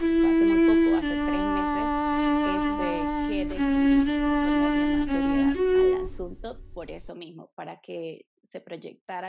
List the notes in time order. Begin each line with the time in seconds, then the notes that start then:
0.00 E4
1.01 D4
3.56 C#4
4.05 D4
5.07 C#4
5.54 F#4